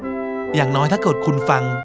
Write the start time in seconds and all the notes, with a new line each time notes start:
0.00 C4 E4 G4 E5
0.46 B3 D4
0.92 A3 C4 A4
1.40 F5